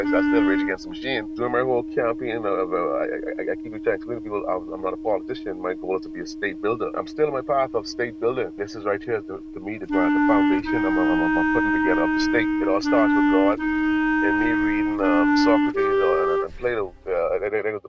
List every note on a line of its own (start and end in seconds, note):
0.00 0.72 D4
0.72 9.87 D#4
9.88 10.61 D4
10.63 12.82 D#4
12.82 13.55 D4
13.56 14.99 D#4
14.99 15.72 D4
15.73 16.46 G4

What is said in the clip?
I, I still rage against the machine. During my whole campaign, of, uh, I, I, I, keep trying to explain to people I'm, I'm, not a politician. My goal is to be a state builder. I'm still in my path of state building. This is right here to, to me the ground, the foundation. I'm, I'm, I'm putting together of the state. It all starts with God in me reading um, Socrates uh, and, and, Plato, uh, I think it was the